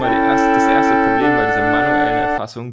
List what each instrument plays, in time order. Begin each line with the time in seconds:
0.00 bassoon C#4, clarinet E4, oboe A4, flute G5
1.19 bassoon D4, clarinet D4, flute F#5